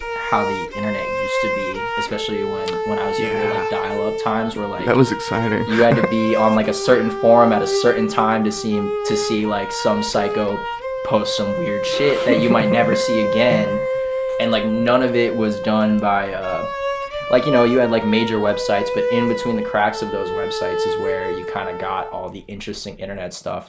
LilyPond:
\new Staff \with { instrumentName = "violin" } { \time 4/4 \tempo 4 = 86 ais'4 c''4. ais'8 a'4~ | a'2~ a'8 ais'4.~ | ais'8 c''4 g'2~ g'8~ | g'8 gis'4 ais'4 gis'8 ais'8 c''8~ |
c''1~ | c''2.~ c''8 cis''8~ | cis''8 d''4 ais'4 b'4.~ | b'8 a'2.~ a'8 | }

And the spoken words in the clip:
how the internet used to be, especially when when I was younger, Yeah. like dial up times where like that was exciting. you had to be on like a certain forum at a certain time to see to see like some psycho post some weird shit that you might never see again. And like none of it was done by uh like you know you had like major websites but in between the cracks of those websites is where you kind of got all the interesting internet stuff.